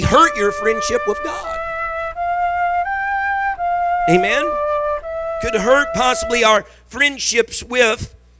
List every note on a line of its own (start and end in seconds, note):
0.01 1.42 D5
1.42 2.14 E5
2.14 2.84 F5
2.84 3.55 G5
3.57 4.28 F5
4.28 4.99 D5
5.02 6.41 E5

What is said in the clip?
hurt your friendship with God. Amen? Could hurt possibly our friendships with